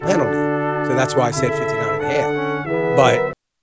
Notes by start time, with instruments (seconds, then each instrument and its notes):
0.00 tuba D3, trombone D4, horn F#4, trumpet A4
1.31 tuba C#3, trombone E4, horn A4, trumpet E5
2.00 tuba D3, trombone D4, trumpet F#5
2.34 trombone C#4
2.64 tuba E3, trombone B3, horn G#4, trumpet E5
2.98 tuba F#3, horn A#4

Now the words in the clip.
penalty. So that's why I said 59 and a half. But